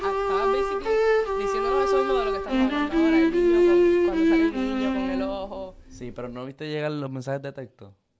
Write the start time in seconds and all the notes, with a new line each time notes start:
0.00 G4
0.85 A4
1.25 G4
2.48 C4
2.69 D4
2.91 E4
3.32 F4
4.12 E4
4.51 C4